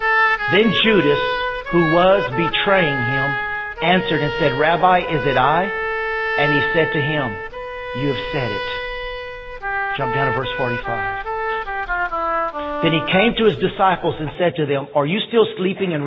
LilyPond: \new Staff \with { instrumentName = "oboe" } { \time 4/4 \tempo 4 = 144 a'4 gis'8 cis''8 b'2 | cis''4 b'8 a'8 gis'2~ | gis'4 ais'2. | b'4 a'2.~ |
a'2 b'2~ | b'2. g'4 | a'4 b'4 g'4 a'4 | g'8 f'8 e'4 d'4. fis'8 | }